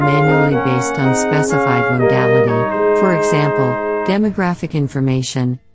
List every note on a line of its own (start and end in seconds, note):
0.00 0.25 C#4
0.00 0.25 F4
0.00 0.48 G#4
0.00 0.49 F5
0.25 0.50 C4
0.25 0.52 D#4
0.48 1.00 A#3
0.48 1.02 C#4
0.48 0.97 A#4
0.48 1.49 F#5
1.00 1.47 C4
1.00 1.48 D#4
1.00 1.98 G#4
1.47 1.96 C#4
1.47 1.97 C#4
1.47 1.98 F5
1.97 2.71 G3
1.97 2.47 A#3
1.97 2.70 A#4
1.97 2.47 D#5
2.47 4.20 D#4
2.47 2.70 C#5
2.70 4.21 G#3
2.70 4.18 G#4
2.70 4.18 C5